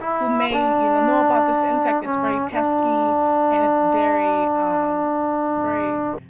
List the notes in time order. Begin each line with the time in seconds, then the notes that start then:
0.00 E4
0.52 D4
2.04 C#4
2.52 D4